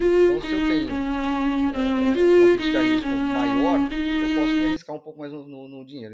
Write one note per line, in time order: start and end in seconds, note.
0.00 0.40 F4
0.43 0.86 D#4
0.88 1.73 C#4
1.73 2.15 C4
2.15 2.58 F4
2.58 3.01 D#4
3.02 3.88 C#4
3.90 4.76 D#4